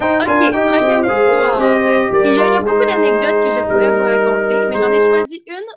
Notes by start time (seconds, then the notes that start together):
0.00 D#4 C5 G5
0.25 D4 F4 A#4 G#5
0.52 D#4 G4 D#5 G5
0.81 C4
1.02 G#3 C5 F5
1.08 G#4
1.27 A#3
1.57 C4 G4 D#5
2.11 G3 A#4 D5
2.36 F4
2.59 G#3 G#4
2.66 D#4 C5
3.68 G3 A#4
4.73 G#3 G#4 C5